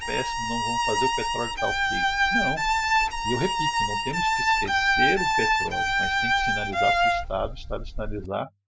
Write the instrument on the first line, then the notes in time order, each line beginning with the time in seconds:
violin
0.00 A#5
1.57 G5
2.56 A5
3.11 A#5
4.13 A5
4.67 G5
5.16 A5
5.70 G5
6.72 F5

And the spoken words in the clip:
péssimo, não vamos fazer, o petróleo está ok. Não. E eu repito, não temos que esquecer o petróleo, mas tem que sinalizar para o Estado, o Estado sinalizar